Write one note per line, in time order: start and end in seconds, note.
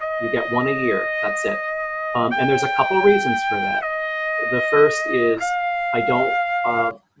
0.00 2.30 D#5
2.30 3.81 G5
3.81 5.35 D#5
5.40 6.91 F5